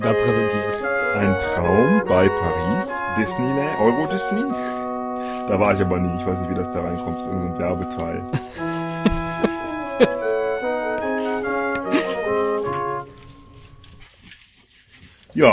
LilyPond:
<<
  \new Staff \with { instrumentName = "trumpet" } { \time 4/4 \tempo 4 = 147 dis''2 f''4 fis''4 | gis''4 ais''2 gis''4 | ais''2 fis''4 dis''4~ | dis''1~ |
dis''1~ | dis''4 gis''2.~ | gis''4 fis''2 gis''8 fis''8 | f''4 dis''2 cis''4 | }
  \new Staff \with { instrumentName = "horn" } { \time 4/4 c''2 cis''2 | b'4 ais'8 b'8 cis''2~ | cis''2. b'4~ | b'1~ |
b'1~ | b'1 | cis''2 b'8 a'8 gis'4~ | gis'4 ais'4 gis'2 | }
  \new Staff \with { instrumentName = "trombone" } { \time 4/4 gis'2. cis'8 dis'8 | f'4 fis'2 f'4 | fis'1~ | fis'1~ |
fis'1~ | fis'4 e'2.~ | e'2 dis'2 | cis'4. c'16 ais16 c'4 f'4 | }
  \new Staff \with { instrumentName = "tuba" } { \time 4/4 gis2 cis'8 b8 ais4 | gis4 fis8 gis8 ais8 b8 cis'4 | fis2 ais4 b4~ | b1~ |
b1~ | b4 e2 e'8 dis'8 | cis'8 b8 a4 b4 c'4 | cis'4 fis4 gis4 cis4 | }
>>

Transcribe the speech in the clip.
da präsentierst. Ein Traum bei Paris, Disneyland, Euro Disney. Da war ich aber nie. Ich weiß nicht, wie das da reinkommt. Das ist irgendein so ein Werbeteil. Ja,